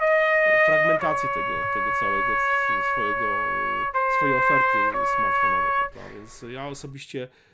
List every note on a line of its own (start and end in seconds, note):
0.00 0.98 D#5
1.00 3.93 C#5
3.93 4.92 C5
4.93 5.91 C#5